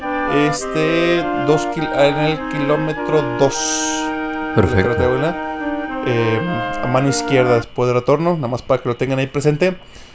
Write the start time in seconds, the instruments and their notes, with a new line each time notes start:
0.00 bassoon B3, clarinet D4, oboe D5, flute G5
0.28 flute F5
0.57 bassoon C4, clarinet G4, oboe C5, flute D#5
1.16 bassoon D4, clarinet F4, flute F5
1.47 oboe A#4
1.74 clarinet D#4, bassoon D#4, flute G5
2.05 clarinet D4
2.30 bassoon C4, clarinet D#4, flute G#5
2.37 oboe C5
2.94 bassoon D4, clarinet F4, oboe A#4
3.52 bassoon D#4, clarinet D#4, flute G5
4.71 bassoon D#3
5.28 bassoon D#4
5.59 bassoon D4
5.88 bassoon C4, oboe C5
6.15 bassoon A#3
6.45 bassoon G#3, flute F5
7.04 bassoon A#3, clarinet D4, oboe A#4
7.33 bassoon G#3, oboe F4